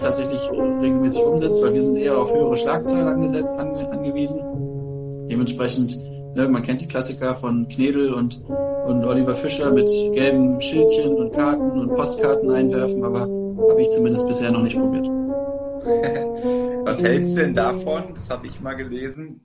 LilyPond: \new Staff \with { instrumentName = "tuba" } { \time 4/4 \tempo 4 = 106 cis'4 c'4 ais8 gis4. | ais4 c'4 cis'2 | cis1~ | cis2. cis'4~ |
cis'4 gis4 cis'4 a4 | d'8 c'8 b8 a8 g2 | a4 b4 c'4 cis'4 | ais4 b4 f4 fis4 | }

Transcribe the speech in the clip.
tatsächlich regelmäßig umsetzt, weil wir sind eher auf höhere Schlagzeilen angesetzt, an, angewiesen. Dementsprechend, ne, man kennt die Klassiker von Knedel und und Oliver Fischer mit gelben Schildchen und Karten und Postkarten einwerfen, aber habe ich zumindest bisher noch nicht probiert. Was hältst du denn davon, das habe ich mal gelesen,